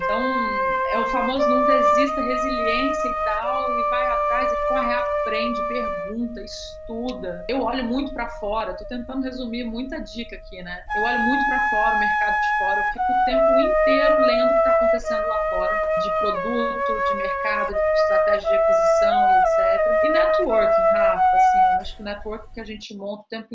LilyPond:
\new Staff \with { instrumentName = "flute" } { \time 4/4 \tempo 4 = 88 c''2 d''4 dis''4~ | dis''4 d''2.~ | d''4 dis''2.~ | dis''1 |
gis''2. fis''8 e''8 | dis''4 e''4 dis''2 | cis''2 dis''4 e''4 | fis''8 e''8 dis''4 e''4 fis''4 | }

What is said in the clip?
Então, é o famoso não desista, resiliência e tal, e vai atrás e corre, aprende, pergunta, estuda. Eu olho muito para fora, tô tentando resumir muita dica aqui, né? Eu olho muito para fora, o mercado de fora, eu fico o tempo inteiro lendo o que está acontecendo lá fora, de produto, de mercado, de estratégia de aquisição e etc. E networking, Rafa, assim, eu acho que o networking que a gente monta o tempo